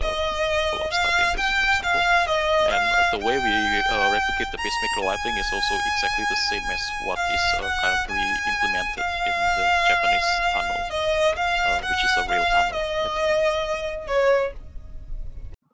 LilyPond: \new Staff \with { instrumentName = "violin" } { \time 4/4 \tempo 4 = 132 dis''2 f''4 g''4 | f''4 dis''4 f''4 g''4~ | g''2 ais''4 gis''4~ | gis''2.~ gis''8. f''16~ |
f''8. fis''4 gis''2 f''16~ | f''1 | dis''4 f''4 fis''4 f''4 | dis''2. cis''4 | }